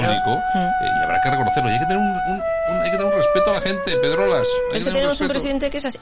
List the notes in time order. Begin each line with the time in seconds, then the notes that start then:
0.00 F#5
2.38 E5
2.98 D5
3.59 C#5
3.89 B4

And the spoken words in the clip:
católico, Mm. eh, y habrá que reconocerlo. Y hay que tener un, un- un- hay que tener un respeto a la gente, Pedrolas. Hay Es que tener tenemos un respeto. presidente que es así.